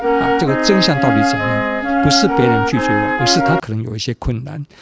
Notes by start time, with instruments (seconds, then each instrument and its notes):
0.00 bassoon A#3, clarinet C#4, oboe A#4, flute F#5
0.44 bassoon C4, clarinet D#4, oboe G#4, flute D#5
0.92 bassoon C#4, clarinet C#4, flute F5
1.37 clarinet G#3, bassoon C4, flute D#5
1.81 clarinet C#4, bassoon C#4, flute F5
2.25 bassoon A#3, oboe A#4, flute F#5
2.71 bassoon C4, clarinet D#4, oboe G#4, flute G#5
3.17 bassoon C#4, clarinet F4, flute F5
3.38 clarinet F#4, oboe A#4